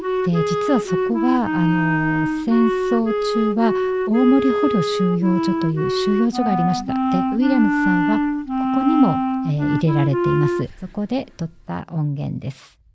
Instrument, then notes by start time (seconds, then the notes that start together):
clarinet
0.00 F#4
0.31 G#4
0.84 F#4
1.11 E4
1.41 D#4
2.46 F#4
3.02 G#4
3.55 F#4
4.10 G#4
5.19 E4
5.72 F#4
6.29 B3
6.84 C4
7.38 D4
8.45 C4
9.54 D4
9.84 E4
10.09 F4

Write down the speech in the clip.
で、実はそこは、あの、戦争中は大森捕虜収容所という収容所がありました。で、ウィリアムズさんはここにも、えー、入れられています。そこで撮った音源です。